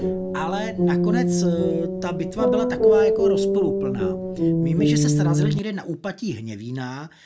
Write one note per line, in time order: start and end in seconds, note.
0.00 0.77 F#3
0.77 1.57 F3
1.57 2.37 F#3
2.38 2.78 B3
2.79 3.17 A3
3.17 3.97 G3
3.98 4.37 F#3
4.37 4.75 E3
4.75 5.55 D3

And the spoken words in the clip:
Ale nakonec eh, ta bitva byla taková jako rozporuplná. Víme, že se srazili někde na úpatí Hněvína,